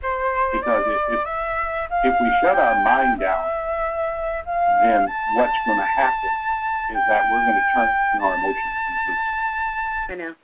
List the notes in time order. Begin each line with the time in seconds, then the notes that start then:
0.02 C5
0.61 D5
1.25 E5
1.89 F5
2.53 G5
3.17 E5
4.45 F5
5.06 A5
6.93 G5
8.18 A5